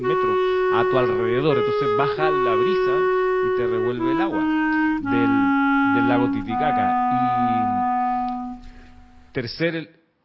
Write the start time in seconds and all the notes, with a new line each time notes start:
0.00 F#4
1.46 G#4
2.16 F#4
3.95 E4
4.28 D#4
5.01 C#4
6.45 B3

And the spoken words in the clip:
metros a tu alrededor. Entonces baja la brisa y te revuelve el agua del, del lago Titicaca. Y tercer,